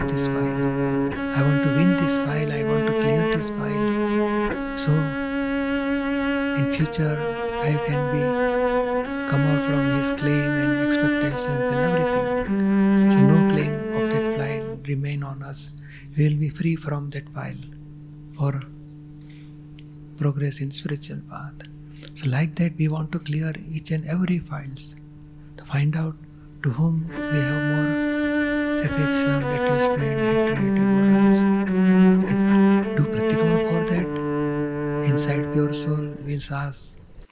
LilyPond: \new Staff \with { instrumentName = "cello" } { \time 4/4 \tempo 4 = 53 cis4 cis'4 a4 gis4 | cis'2 ais4 b4 | cis'4 d'4 b4 g4 | a4 d2.~ |
d1~ | d1 | d'4. cis'8 b8 a8 g4 | fis8 g8 a4 d2 | }